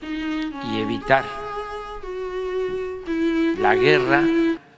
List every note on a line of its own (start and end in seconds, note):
0.02 0.51 D#4
0.51 1.01 C#4
1.01 2.02 G#4
2.02 3.04 F#4
3.06 3.56 E4
3.56 4.05 F#4
4.05 4.56 E4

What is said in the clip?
y evitar la guerra